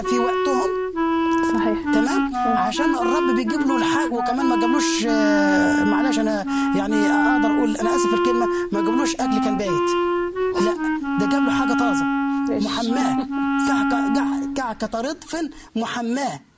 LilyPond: \new Staff \with { instrumentName = "clarinet" } { \time 4/4 \tempo 4 = 131 fis'2 e'2 | d'8 cis'8 b4 e'8 f'4 e'16 d'16 | e'4 b8 e'4. d'4~ | d'2 cis'4 d'4~ |
d'4 f'2 e'4 | c'4 f'4. fis'8 f'8 dis'8 | cis'1 | c'4 cis'2. | }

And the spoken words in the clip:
في وقتهم. صحيح. تمام؟ عشان الرب بيجيب له الحاجة وكمان ما جابلوش آه، معلش أنا يعني أقدر أقول أنا آسف الكلمة ما جابلوش أكل كان بايت. لا ده جاب له حاجة طازة. محماه. كعكه رطف محماه.